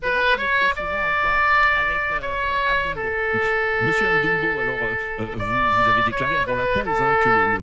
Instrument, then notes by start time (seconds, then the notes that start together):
oboe
0.02 B4
0.37 C#5
0.76 D5
2.21 C#5
2.95 A4
5.39 D5
6.11 C#5
6.46 B4
6.85 A4